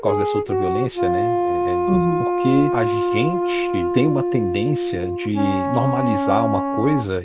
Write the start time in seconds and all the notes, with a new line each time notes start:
0.00 G#4
0.44 F#4
0.91 F4
5.30 C#4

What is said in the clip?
causa dessa ultraviolência, né? É, é, Uhum. porque a gente tem uma tendência de normalizar uma coisa